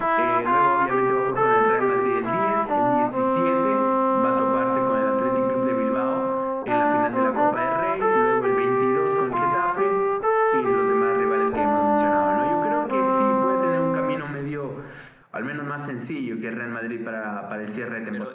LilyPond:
\new Staff \with { instrumentName = "trombone" } { \time 4/4 \tempo 4 = 135 e'4 f'4 g'4 a'4 | g'4 e'4 d'4 c'4~ | c'1~ | c'2. d'4 |
c'8 d'8 e'4 a'4 g'4~ | g'4 f'4 g'4 a'4 | g'2 d'2~ | d'4 c'2. | }